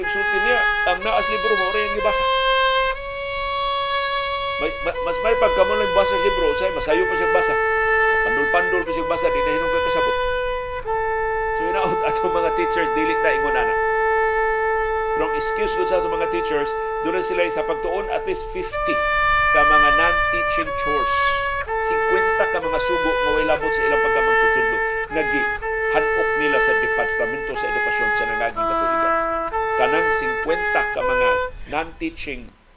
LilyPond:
\new Staff \with { instrumentName = "oboe" } { \time 4/4 \tempo 4 = 61 gis'4 cis''4 c''4 cis''4~ | cis''4 b'2 a'4~ | a'4 b'2 a'4~ | a'1~ |
a'2. d''4~ | d''4 cis''4 a'4 b'4 | a'4. gis'8 a'2 | gis'4 e'4 a'4 gis'8 b'8 | }